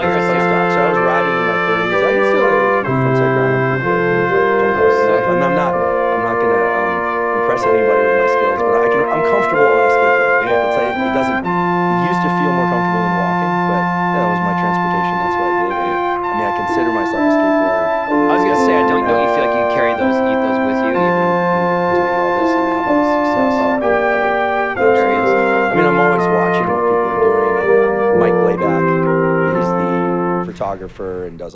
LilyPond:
<<
  \new Staff \with { instrumentName = "trumpet" } { \time 4/4 \tempo 4 = 63 f''4 d''2 c''4~ | c''2 d''2 | c''4 d''8 e''8 f''4 g''4 | a''1~ |
a''8 g''8 a''2. | g''2 a''2~ | a''4 g''4 f''4. dis''8 | d''2 c''8 ais'8 a'4 | }
  \new Staff \with { instrumentName = "horn" } { \time 4/4 c''2 b'4 g'4 | a'8 ais'8 c''4. ais'4. | c''4 ais'4 c''4 d''8 c''8~ | c''1~ |
c''2 e''4 a'4 | d''4 c''2. | d''2 c''8 ais'8 a'4 | ais'4. a'8 g'4 f'4 | }
  \new Staff \with { instrumentName = "trombone" } { \time 4/4 a'2 g'8 f'8 e'4 | f'1~ | f'2.~ f'8 e'8 | f'1~ |
f'2 e'4 f'4~ | f'4 e'4 f'2~ | f'4 g'4 c'4 f'4~ | f'4 ais4 c'2 | }
  \new Staff \with { instrumentName = "tuba" } { \time 4/4 f2 g4 c4 | f8 g8 a8 f8 ais2 | a4 ais4 a4 ais8 c'8 | f1 |
f'4. e'8 d'8 cis'8 d'8 c'8 | ais4 c'4 f4 f'8 e'8 | d'8 c'8 ais4 a8 g8 f4 | ais8 a8 g8 f8 e4 f4 | }
>>